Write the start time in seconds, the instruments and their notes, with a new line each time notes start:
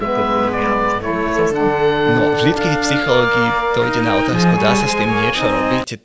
0.00 cello G#3, saxophone B3, viola B4, oboe E5
0.51 oboe D5
1.00 cello A3, saxophone E4, viola A4, oboe C#5
1.50 cello D3, saxophone D4, oboe F#5
2.56 cello D4, oboe F5
3.06 cello A#3, saxophone A#4, viola D5
3.80 cello D#4, viola D#5
4.05 oboe G5
4.31 cello F3, saxophone G#4, oboe G#5
4.56 cello G3, viola C#5
4.84 cello G#3, viola C5
5.08 cello A#3, viola C#5
5.34 cello C4, saxophone D#4, viola D#5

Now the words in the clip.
do predvedomia bežného obyvateľstva? No, vždycky, keď psychológii dojde na otázku, dá sa s tým niečo robiť,